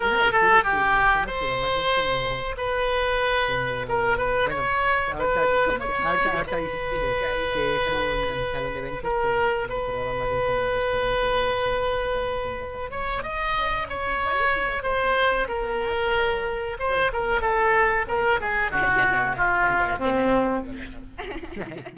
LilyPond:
\new Staff \with { instrumentName = "oboe" } { \time 4/4 \tempo 4 = 93 ais'8 a'8 g'4 c''2 | b'2 ais'8 b'8 cis''4 | b'4 cis''4 b'2~ | b'2 ais'4 b'4~ |
b'1 | cis''8 dis''4 cis''4. c''4 | ais'2 c''8 ais'8 a'4 | ais'8 gis'8 fis'4 f'4 c'4 | }